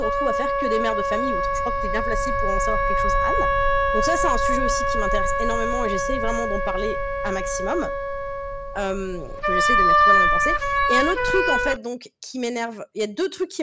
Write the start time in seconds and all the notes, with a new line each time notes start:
0.00 C#5
9.42 D5
10.60 C#5
11.16 B4